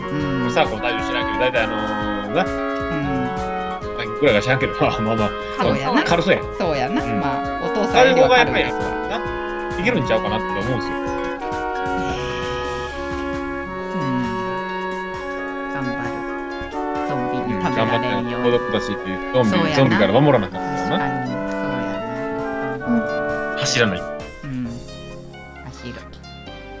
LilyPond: <<
  \new Staff \with { instrumentName = "flute" } { \time 4/4 \tempo 4 = 79 cis''4 fis''8 a''8 gis''4 e''4 | fis''4 dis''2.~ | dis''4 f''4 fis''2 | gis''4 ais''4 gis''4 fis''4 |
gis''2 ais''2 | gis''2 fis''4 a''4 | gis''2. fis''4 | e''2 d''2 | }
  \new Staff \with { instrumentName = "oboe" } { \time 4/4 ais'4 cis''4 dis''4 cis''4~ | cis''8 dis''8 c''2.~ | c''4 cis''2 b'4~ | b'4 cis''4. b'8 ais'4 |
dis''4 cis''2.~ | cis''2 a'8 b'8 cis''4 | d''4 cis''4. b'8 a'4 | b'4 a'8 g'8 fis'2 | }
  \new Staff \with { instrumentName = "clarinet" } { \time 4/4 fis'4 e'4 dis'4 gis'4 | a'4 gis'2.~ | gis'2 cis'4 dis'4 | f'4 fis'4 f'4 fis'4~ |
fis'4 f'4 fis'2~ | fis'4 f'4 fis'2~ | fis'2 f'4 cis'4 | d'4 cis'4 a2 | }
  \new Staff \with { instrumentName = "bassoon" } { \time 4/4 fis4 cis'4 c'4 cis'4 | fis4 gis2.~ | gis4 cis'4 ais4 a4 | gis4 fis4 cis'4 dis'8 cis'8 |
b4 cis'4 fis2 | cis'2 d'4 cis'4 | b4 cis'2 fis4 | g4 a4 d2 | }
>>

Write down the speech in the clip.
んもうさあこの体重知らんけど、大体あのー、な、うん。ぐらいか知らんけど、 まあまあ。まあ、そうやな軽そうやん。そうやな、うん。まあお父さんよりはがやっぱりな、いけるんちゃうかなって思うんですよ。うん頑張る。ゾンビうんに食べ頑張ってられんように、子供たちってゾンビそうやな。ゾンビから守らなかったからな。確かに。そうやな。頑張るわ。走らない。うん。走る。